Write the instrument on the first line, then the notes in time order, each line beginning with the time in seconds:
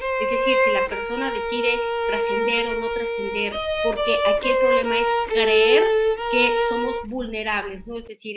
violin
0.00 C5
0.89 A#4
3.51 D#5
3.95 D5
4.42 C5
4.83 A#4
5.29 A4
6.16 A#4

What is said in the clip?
Es decir, si la persona decide trascender o no trascender, porque aquí el problema es creer que somos vulnerables, ¿no? Es decir,